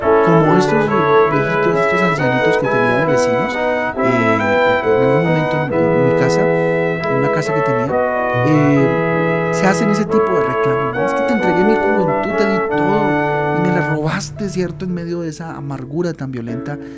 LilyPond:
<<
  \new Staff \with { instrumentName = "trumpet" } { \time 4/4 \tempo 4 = 137 a'4. b'8 cis''4 b'4 | e''4 fis''4 gis''4 fis''4~ | fis''4 e''4 g''4 fis''4~ | fis''4 e''2.~ |
e''2 dis''4. e''8~ | e''2. cis''4~ | cis''4 fis''2~ fis''8 e''8~ | e''4 fis''2. | }
  \new Staff \with { instrumentName = "horn" } { \time 4/4 e'4 fis'8 gis'8 a'4 gis'4~ | gis'4 b'2.~ | b'4 g'8 a'8 b'4 c''4 | b'4 gis'2. |
b'4 cis''4 b'2~ | b'2. a'4~ | a'4 cis''4 fis'4 b'4 | a'1 | }
  \new Staff \with { instrumentName = "trombone" } { \time 4/4 cis'4 d'4 e'2~ | e'4 dis'4 e'2 | dis'4 e'2. | dis'4 b2. |
e'4 a'4 fis'2 | gis'2. e'4~ | e'4 cis'4 d'2 | cis'4 d'2. | }
  \new Staff \with { instrumentName = "tuba" } { \time 4/4 a4 d4 a4 gis4 | cis'4 b8 a8 gis8 fis8 b4~ | b4 c'4 b4 a4 | b4 e2. |
gis4 a4 b4 b,4 | e2. a4~ | a4 ais4 b8 a8 g4 | a4 d2. | }
>>